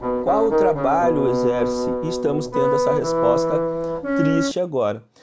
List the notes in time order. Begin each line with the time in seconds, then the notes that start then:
0.00 B2
0.24 C#3
0.49 D#3
0.74 C#3
0.98 B2
2.51 B3
3.00 E3
4.02 C#4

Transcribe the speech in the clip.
qual trabalho exerce. E estamos tendo essa resposta triste agora.